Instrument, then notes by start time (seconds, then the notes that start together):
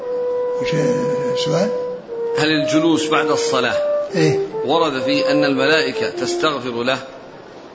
horn
0.00 B4
2.08 A#4
2.49 D#5
2.91 A#4
3.69 D5
4.09 G4
4.50 A4
4.69 A#4
4.94 C5
5.54 A#4
5.92 A4
6.12 F4